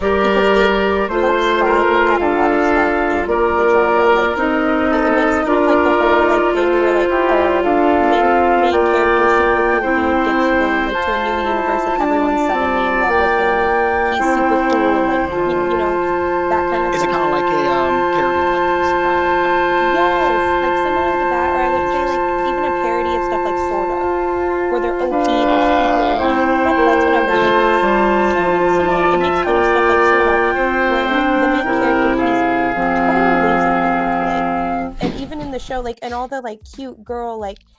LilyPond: <<
  \new Staff \with { instrumentName = "flute" } { \time 4/4 \tempo 4 = 55 d''4 c''4 f''4 d''4 | dis''4 d''4 c''4 f''4 | g''2 a''2 | g''2 a''2~ |
a''1~ | a''2. f''4 | g''4 a''2 g''4~ | g''4. f''2~ f''8 | }
  \new Staff \with { instrumentName = "oboe" } { \time 4/4 ais'4 c''8 ais'8 a'4 ais'4~ | ais'8 a'8 ais'4 a'8 g'8 a'4 | d''4 c''2 d''4~ | d''4 c''2.~ |
c''1~ | c''2. b'4 | c''2~ c''8 d''16 e''16 d''4 | c''4 ais'8 gis'2~ gis'8 | }
  \new Staff \with { instrumentName = "clarinet" } { \time 4/4 g'4 f'2. | dis'4 f'2.~ | f'4 e'4 f'2~ | f'4 e'4 f'2~ |
f'1~ | f'1 | e'4 f'2.~ | f'8 d'8 e'4 c'2 | }
  \new Staff \with { instrumentName = "bassoon" } { \time 4/4 g4 a4 d'4 ais4 | c'4 d'8 dis'8 f'8 e'8 d'8 c'8 | ais4 c'4 f'8 e'8 d'8 c'8 | ais4 c'4 f2~ |
f1~ | f2 f'4 d'4 | c'8 ais8 a8 g8 f4 ais4 | c'4 c4 f2 | }
>>